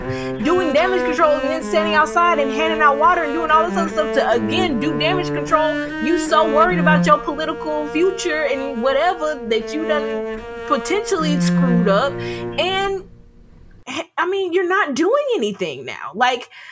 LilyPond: \new Staff \with { instrumentName = "cello" } { \time 4/4 \tempo 4 = 150 c4 c'4 b4 c'4 | gis4 a2~ a8. ais16~ | ais8. a8 g8 a4 a,4 d16~ | d4.~ d16 d'4 dis'4 a16~ |
a8. f4 ais2~ ais16~ | ais1 | a2 ais2 | f2 ais,2 | }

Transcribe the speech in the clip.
mm-hmm. doing damage control and then standing outside and handing out water and doing all this other stuff to again do damage control. You so worried about your political future and whatever whatever that you done potentially screwed up mm-hmm. and i mean you're not doing anything now like